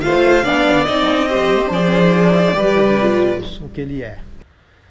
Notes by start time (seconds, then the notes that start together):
0.00 A3 F4 C5 F5
0.43 B3 D4 D5
0.84 C4 D#4 D#5
1.29 G4 C5
1.70 F3 G#4 D5
2.54 G3 G4 B4
3.00 F4